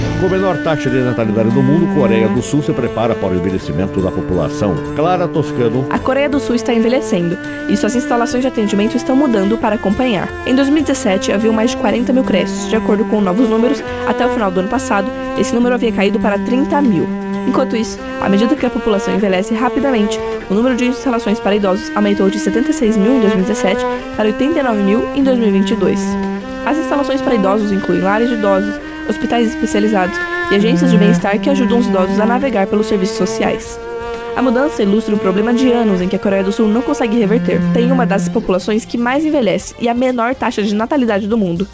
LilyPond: \new Staff \with { instrumentName = "cello" } { \time 4/4 \tempo 4 = 50 d'4 g4 a4 d4~ | d4 a4 d'4 e'4 | f'4 c'4 g4 a8 b8 | c'4 g2 c'8 ais8 |
a4 ais4 dis'4 a8 b8 | c'4 g4 c'4 d'4 | dis'4 f'8 f8 g4 a4 | ais4 a4 ais4 f4 | }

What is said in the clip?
Com a menor taxa de natalidade do mundo, Coreia do Sul se prepara para o envelhecimento da população. Clara Toscano. A Coreia do Sul está envelhecendo e suas instalações de atendimento estão mudando para acompanhar. Em 2017, havia mais de 40 mil creches. De acordo com novos números, até o final do ano passado, esse número havia caído para 30 mil. Enquanto isso, à medida que a população envelhece rapidamente, o número de instalações para idosos aumentou de 76 mil em 2017 para 89 mil em 2022. As instalações para idosos incluem lares de idosos, hospitais especializados e agências de bem-estar que ajudam os idosos a navegar pelos serviços sociais. A mudança ilustra um problema de anos em que a Coreia do Sul não consegue reverter. Tem uma das populações que mais envelhece e a menor taxa de natalidade do mundo,